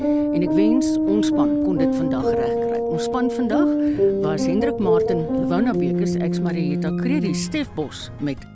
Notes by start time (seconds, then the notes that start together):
0.00 D4
0.45 D#4
1.31 D4
1.76 C4
2.22 A#3
3.50 D4
3.97 G3
4.38 C4
4.59 A#3
4.84 A3
5.06 A#3
5.28 C4
5.71 F3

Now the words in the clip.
En ek wens ons span kon dit vandag regkry. Ons span vandag was Hendrik Martin, Lewona Bekes, Ex Marieta Credi, Stef Bos met